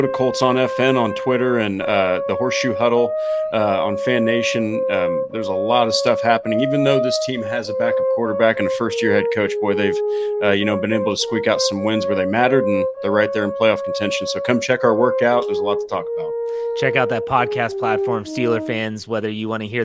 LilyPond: \new Staff \with { instrumentName = "horn" } { \time 4/4 \tempo 4 = 102 c''2. cis''4~ | cis''4 dis''4 cis''2 | c''4 cis''2 dis''4~ | dis''8 cis''8 c''4 cis''8 c''8 ais'4 |
gis'2 cis''8 c''8 ais'8 c''8 | cis''4 c''4 cis''2~ | cis''4 c''4 gis'4 ais'4~ | ais'4. gis'8 g'4 dis'4 | }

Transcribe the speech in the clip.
to Colts on FN on Twitter and uh, the Horseshoe Huddle uh, on Fan Nation. Um, there's a lot of stuff happening. Even though this team has a backup quarterback and a first year head coach, boy, they've uh, you know been able to squeak out some wins where they mattered, and they're right there in playoff contention. So come check our workout. There's a lot to talk about check out that podcast platform, Steeler fans, whether you want to hear